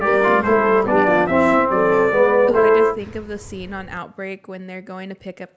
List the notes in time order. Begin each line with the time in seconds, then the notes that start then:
0.00 G3 G4 A#4 D5
0.23 F4
0.42 A3 E4 A4 C5
0.85 B3 D4 G4 D5
1.07 F4
1.26 C4 E4 E5
1.70 F#3 A4 D5
2.11 G#3 B3 B4
2.52 A3 E4 A4 C5